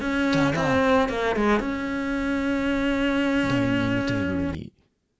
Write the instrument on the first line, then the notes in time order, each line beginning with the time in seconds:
cello
0.00 C#4
0.56 C4
1.09 A#3
1.35 G#3
1.59 C#4